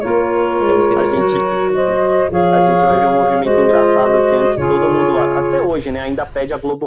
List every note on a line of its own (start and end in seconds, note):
0.00 0.59 A#3
0.00 1.17 F4
0.00 1.72 A#4
0.00 1.70 C#5
0.59 1.15 G#3
1.15 2.28 F#3
1.15 2.30 F#4
1.73 2.30 C5
1.73 2.30 D#5
2.30 2.87 F3
2.30 3.44 G#4
2.30 3.42 C#5
2.30 3.44 F5
2.88 3.44 F#3
3.42 4.57 G#3
3.42 3.70 F#4
3.42 4.55 C5
3.42 4.57 D#5
3.70 3.98 F4
4.01 4.57 F#4
4.55 5.70 C#3
4.55 5.71 F4
4.55 5.68 G#4
4.55 5.70 C#5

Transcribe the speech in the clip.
né? Que é o interessante gente- do pay-per-view. A gente vai ver um movimento engraçado que antes todo mundo, até hoje, né, ainda pede a Globo